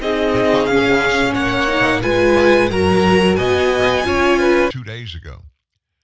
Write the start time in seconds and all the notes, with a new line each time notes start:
0.00 C4 D#4 G#4 D#5
0.66 C#4 F5
1.32 A#3 C#5 F#5
1.68 D#4
2.02 G#3 F4 B4 G#5
2.70 F#3 F#4 A#4 A#5
3.35 B3 D#5 G#5
4.03 C#4 F4 C#5
4.39 B4